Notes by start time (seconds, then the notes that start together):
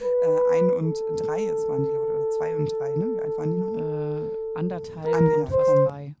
0.00 B4
0.82 A4
5.03 A#4
5.50 C5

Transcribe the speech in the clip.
äh, ein und drei ist, waren die oder zwei und drei. Ne? Wie alt waren die noch? Äh, anderthalb An, und ja, fast komm, drei.